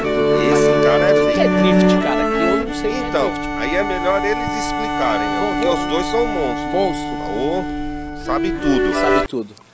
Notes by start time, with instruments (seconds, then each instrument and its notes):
0.00 cello D3, viola A3, violin F#4 D5
1.32 cello F#3, viola D4, violin A4
2.00 cello A3, violin E5
2.32 viola C#4
2.66 cello D3, viola D4, violin F#5
8.25 viola E4
8.58 cello D4, viola F#4
8.91 viola G4, violin B4 E5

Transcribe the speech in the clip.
Esse Mas que cara que é que, que lenda. é drift, cara? Que eu não sei o que é Então, drift. aí é melhor eles explicarem, meu, Vou- porque vou- os dois são monstros. Monstro. Ô, sabe tudo. Sabe tudo.